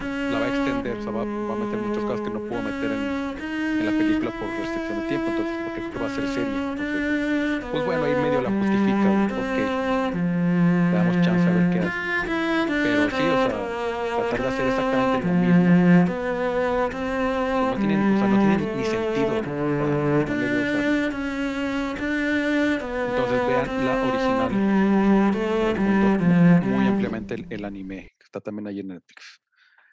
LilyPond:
\new Staff \with { instrumentName = "cello" } { \time 4/4 \tempo 4 = 71 cis'4 gis2 cis'4 | dis'4 e'2 cis'4 | d'4 b4 g4 c'4 | f2 f'8 e'8 d'8 c'8 |
ais4 c'4 f4 b4 | c'4 g4 a4 d4 | d'4 cis'4 d'4 b4 | c'4 g4 a8 g8 f8 g8 | }